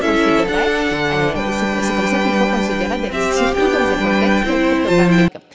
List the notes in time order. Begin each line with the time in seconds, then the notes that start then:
0.00 C#4 E4 A4 E5
0.47 D4 F#5
0.91 D3
1.34 G3 B4 G5
3.08 C4 G4 E5
3.36 F5
3.54 B3 D4 G5
3.98 G3 B4
4.44 C4 E4 C5
4.86 F3 F4 A5
5.08 E4 G5